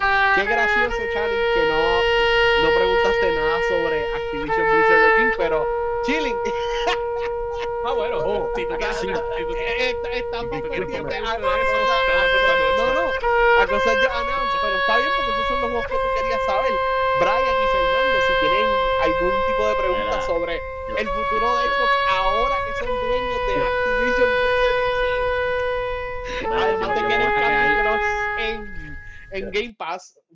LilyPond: \new Staff \with { instrumentName = "oboe" } { \time 4/4 \tempo 4 = 67 g'8 gis'8 ais'2.~ | ais'4 a'4 ais'2~ | ais'1~ | ais'8. c''2 ais'8 c''8 cis''16~ |
cis''4.~ cis''16 c''2~ c''16~ | c''2.~ c''8 cis''8~ | cis''4. b'2~ b'8~ | b'4. a'8 gis'2 | }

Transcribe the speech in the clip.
Qué gracioso, Charin, que no, no preguntaste nada sobre Activision Blizzard King, pero chilling. Ah, bueno, oh, si tú quieres, si, si tú quieres, están más pendientes a, a, cosas. No, no, a cosas ya announced, pero está bien porque esos son los juegos que tú querías saber. Brian y Fernando, si tienen algún tipo de pregunta Mira, sobre yo, el futuro de Xbox yo, ahora que son dueños de yo, Activision, Blizzard y King. Mira, Además de que eres Candy Crush en, en Game Pass.